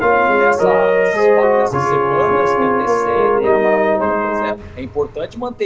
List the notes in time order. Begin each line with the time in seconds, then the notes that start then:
0.00 A#3 F4 C#5 F5
0.27 G#3
0.58 F#3 A#4 D#5
1.12 G#3 G#4 C5
1.42 F#4
1.70 C#3 F4 G#4 C#5
2.30 C#4
2.57 C4
2.85 A#3 A#4
3.16 G#3
3.42 G3 D#4 D#5
4.00 G#3 G#4 C5